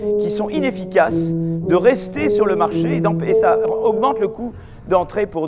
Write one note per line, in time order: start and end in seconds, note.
0.00 0.54 G#3
0.54 1.07 F#3
1.08 1.62 E3
1.63 2.17 F#3
2.17 2.70 G#3
2.70 3.24 E3
3.27 4.34 A3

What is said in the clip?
qui sont inefficaces de rester sur le marché et ça augmente le coût d'entrée pour